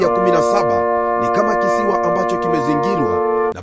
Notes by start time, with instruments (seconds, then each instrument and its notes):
0.00 tuba A#3, trombone F4, trumpet D5, horn D5
2.41 horn A#4
2.97 horn A4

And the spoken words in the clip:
ya 17 ni kama kisiwa ambacho kimezingirwa na